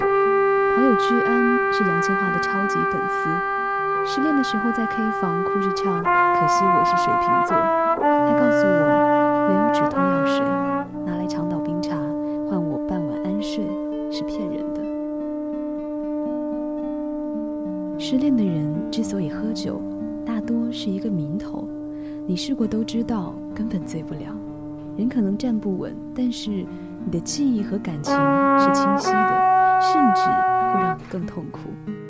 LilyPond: \new Staff \with { instrumentName = "trombone" } { \time 4/4 \tempo 4 = 62 g'1~ | g'2~ g'16 f'4. e'16~ | e'16 d'2 cis'4 d'8.~ | d'1~ |
d'1~ | d'1~ | d'1~ | d'4 cis'4 fis'2 | }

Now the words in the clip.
朋友居安是杨千嬅的超级粉丝，失恋的时候在 K 房哭着唱《可惜我是水瓶座》，他告诉我，没有止痛药水，拿来长岛冰茶换我半晚安睡是骗人的。失恋的人之所以喝酒，大多是一个名头。你试过都知道，根本醉不了。人可能站不稳，但是你的记忆和感情是清晰的，甚至会让你更痛苦。